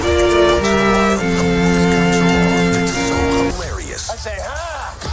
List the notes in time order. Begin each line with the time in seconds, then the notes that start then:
0.00 A#3 F4 A#4 D5
0.28 A3
0.59 G3 G4 E5
1.17 F3 C4 A4 F5
2.91 A#2 C#4 A#4